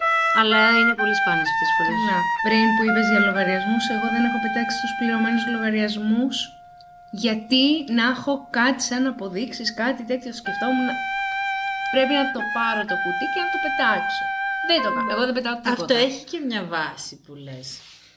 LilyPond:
\new Staff \with { instrumentName = "trumpet" } { \time 4/4 \tempo 4 = 126 e''4 f''4 g''4 a''4 | ais''4 a''4 f''4 g''4~ | g''1 | f''1~ |
f''1~ | f''2 g''2~ | g''2 gis''4 g''4~ | g''2. c''4 | }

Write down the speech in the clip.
Αλλά είναι πολύ σπάνιες αυτές τις φορές. Καλά. Πριν που είπες για λογαριασμούς, εγώ δεν έχω πετάξει τους πληρωμένους λογαριασμούς γιατί να έχω κάτι σαν αποδείξεις, κάτι τέτοιο σκεφτόμουν. να- Πρέπει να το πάρω το κουτί και να το πετάξω. Δεν το κάνω. Εγώ δεν πετάω τίποτα. Αυτό έχει και μια βάση που λες.